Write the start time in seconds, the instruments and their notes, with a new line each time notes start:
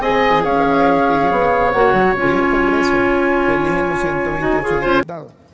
0.00 bassoon C4, clarinet G#4, oboe D#5, flute G#5
0.44 bassoon C#4, oboe C#5, flute F5
1.31 bassoon B3
1.71 bassoon A#3, clarinet F#4, flute F#5
1.93 bassoon F#3
2.15 bassoon C#4, clarinet F4, flute G#5
4.38 bassoon D#4, clarinet F#4
4.61 bassoon F4, clarinet G#4
4.81 bassoon C#4, clarinet F4, oboe C5